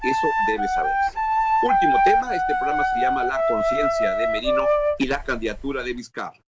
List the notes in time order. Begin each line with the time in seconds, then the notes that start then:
0.00 A5
0.56 F#5
0.82 G5
1.15 A5
1.68 G5
2.23 F#5
3.31 E5
4.43 D5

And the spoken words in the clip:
Eso debe saberse. Último tema, este programa se llama La conciencia de Merino y la candidatura de Vizcarra.